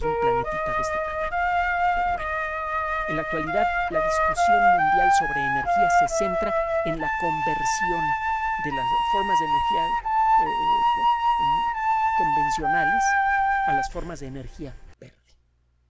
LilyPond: \new Staff \with { instrumentName = "flute" } { \time 4/4 \tempo 4 = 138 ais'4 dis''2 f''4~ | f''4 dis''2. | f''4 dis''4 f''4 g''4 | gis''4 f''4 e''2 |
a''1 | ais''2. a''4 | ais''2. a''4~ | a''4 g''2. | }